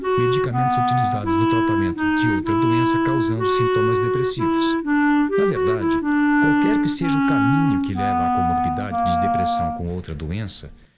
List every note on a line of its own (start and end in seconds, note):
0.00 0.48 F#4
0.50 1.22 B3
1.22 1.94 E4
1.94 2.42 D#4
2.42 3.36 E4
3.36 4.32 F#4
4.36 4.83 E4
4.83 5.29 D4
5.29 5.53 G4
5.53 5.77 F#4
5.78 6.01 E4
6.01 6.97 D4
6.98 7.92 C#4
7.92 8.88 B3
8.88 9.84 A#3